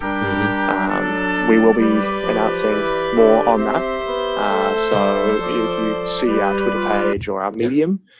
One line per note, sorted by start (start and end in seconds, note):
0.00 0.91 G3
0.00 1.78 D4
0.00 0.88 G4
0.00 0.89 A#4
0.88 1.77 F#3
0.88 1.77 A4
0.88 3.58 D5
1.77 2.22 G3
1.77 4.46 G4
1.77 3.56 B4
2.22 2.67 F3
2.69 3.13 E3
3.14 3.54 D3
3.54 3.99 C4
3.54 6.25 C5
3.54 5.37 E5
4.06 4.47 B3
4.47 4.92 A3
4.47 6.27 A4
4.92 5.36 G3
5.38 6.26 F3
5.38 7.13 D5
6.26 7.13 G3
6.26 6.72 G4
6.26 7.13 B4
6.72 7.13 F4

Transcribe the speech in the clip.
Mm-hmm. Um, we will be announcing more on that. Uh, so if you see our Twitter page or our Medium